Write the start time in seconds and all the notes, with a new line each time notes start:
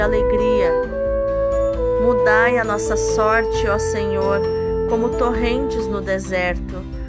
0.00 B4
0.89 C#5
1.76 B4
2.64 A4